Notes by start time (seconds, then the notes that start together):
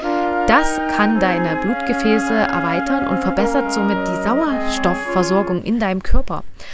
0.00 D4 F4 A#4 F5
0.57 D#4 G5
1.13 C4 G#4 G#5
1.67 C#4 F5
2.23 C#3
2.84 C#4
3.08 C4
3.35 A#3 A#4
3.63 G#3
3.92 F#3 D#5
4.45 G#3 C4 G#4
4.75 C#5
5.00 C#3 F4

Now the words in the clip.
Das kann deine Blutgefäße erweitern und verbessert somit die Sauerstoffversorgung in deinem Körper,